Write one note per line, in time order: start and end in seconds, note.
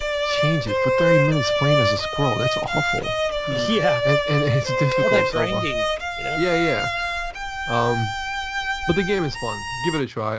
0.00 0.65 D5
0.67 1.32 C5
1.32 1.98 D5
1.99 2.66 D#5
2.67 3.00 F5
3.03 3.31 D#5
3.31 4.64 D5
4.65 5.31 C5
5.32 5.98 D#5
5.99 7.32 F5
7.34 9.34 G5
9.34 10.00 A#5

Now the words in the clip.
change it for 30 minutes playing as a squirrel. That's awful, Yeah. and and it's difficult. All difficult. that so grinding, you know? Yeah, yeah. Um, but the game is fun. Give it a try.